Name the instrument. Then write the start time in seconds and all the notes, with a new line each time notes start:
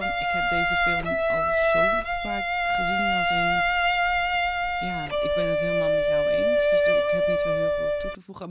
violin
0.00 F5
1.04 E5
2.04 F5
5.10 D5